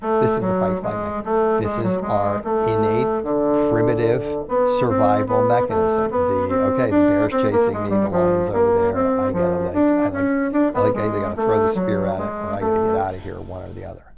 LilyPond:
\new Staff \with { instrumentName = "bassoon" } { \time 4/4 \tempo 4 = 148 a4 fis4 gis4 a4 | gis8 fis8 gis4 a2 | d2. b4 | c'4 b4 a4 b4 |
c'4 d'4 c'8 ais8 gis8 g8 | f4 ais4 c'4 f4 | d'4 cis'4 d'8 b8 gis4 | a4 fis4 gis4 a4 | }